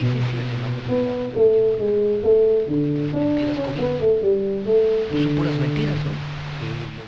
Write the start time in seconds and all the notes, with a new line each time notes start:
0.00 B2
0.88 B3
1.36 A3
1.78 G#3
2.23 A3
2.67 D3
3.13 D4
3.55 C#4
3.78 B3
4.00 A3
4.22 G3
4.65 A3
5.10 D3